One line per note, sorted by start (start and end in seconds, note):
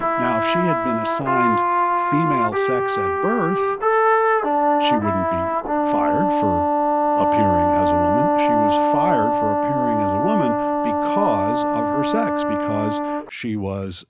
0.00 1.24 E4
1.26 2.51 F4
2.51 3.78 G4
3.81 4.43 A4
4.43 5.01 D4
5.01 5.64 E4
5.66 13.24 D4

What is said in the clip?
Now, if she had been assigned female sex at birth, she wouldn't be fired for appearing as a woman. She was fired for appearing as a woman because of her sex, because she was